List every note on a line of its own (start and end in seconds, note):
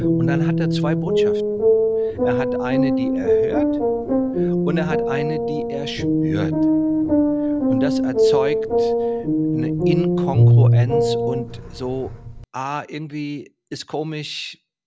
0.00 1.05 E3
1.05 1.59 G#3
1.59 2.14 A3
2.18 2.70 B3
2.70 3.24 C4
3.24 3.51 A3
3.53 3.80 D4
3.80 4.07 A#3
4.08 4.34 C4
4.34 4.88 F3
4.89 5.98 A#3
5.98 6.51 D#3
6.51 7.06 D#4
7.08 7.60 D4
7.60 8.14 C4
8.14 8.69 A3
8.70 9.24 A#3
9.24 9.78 D#3
9.79 10.34 F3
10.34 10.88 A#2
10.89 11.44 A#3